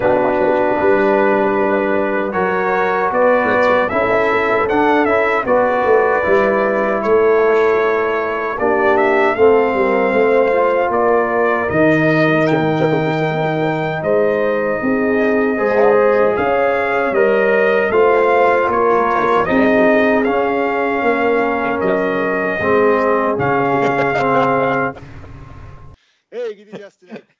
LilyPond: <<
  \new Staff \with { instrumentName = "trumpet" } { \time 4/4 \tempo 4 = 77 b'2. cis''4 | d''4 e''4 fis''8 e''8 d''4~ | d''4 cis''2 d''8 e''8 | f''2 d''4 dis''4 |
g''2 dis''2~ | dis''4 f''4 dis''4 f''4 | cis''4 dis''4 f''2 | dis''2 f''2 | }
  \new Staff \with { instrumentName = "horn" } { \time 4/4 fis'4 b'2 ais'4 | b'4 a'2 b'4~ | b'4 a'2 g'4 | a'8 ais'8 c''4 ais'2~ |
ais'2 c''4 gis'4 | c''4 cis''2 c''4 | ais'4 gis'2 ais'4~ | ais'4 gis'2. | }
  \new Staff \with { instrumentName = "trombone" } { \time 4/4 d'2. fis'4~ | fis'4 e'4 d'8 e'8 fis'4 | e'2. d'4 | c'4. f'4. dis'4~ |
dis'1 | gis'2 ais'4 f'4~ | f'4 dis'4 cis'2~ | cis'4 c'4 cis'4 c'4 | }
  \new Staff \with { instrumentName = "tuba" } { \time 4/4 b4 g2 fis4 | b4 cis'4 d'8 cis'8 b8 a8 | g4 a2 ais4 | a8 g8 a4 ais4 dis4~ |
dis2 gis4 c'4 | gis4 cis'4 g4 a4 | ais4 c'4 cis'4 ais4 | fis4 gis4 cis2 | }
>>